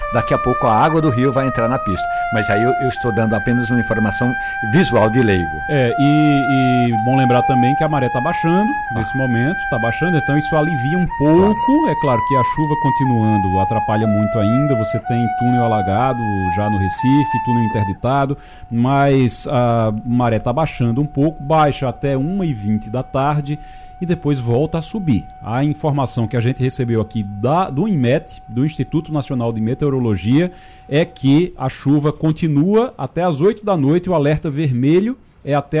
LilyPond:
\new Staff \with { instrumentName = "flute" } { \time 4/4 \tempo 4 = 61 d''4 dis''4 f''4 g''4~ | g''2 f''4 g''4 | gis''4 g''2~ g''16 ais''8.~ | ais''16 b''8 ais''8 gis''4 e''4 fis''8.~ |
fis''16 gis''4 a''4 fis''4.~ fis''16~ | fis''1~ | fis''1~ | fis''1 | }